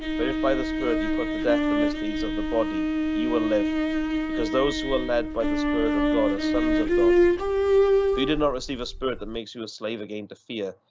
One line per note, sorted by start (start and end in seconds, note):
0.00 1.48 D#4
1.48 1.93 D4
1.93 5.37 D#4
5.41 6.38 D4
6.38 6.87 D#4
6.88 7.37 F4
7.39 8.37 G4